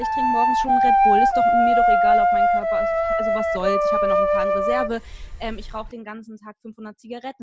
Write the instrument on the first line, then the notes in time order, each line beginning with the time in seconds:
flute
0.00 A5
0.66 G5
1.31 F5
2.61 E5
3.61 D5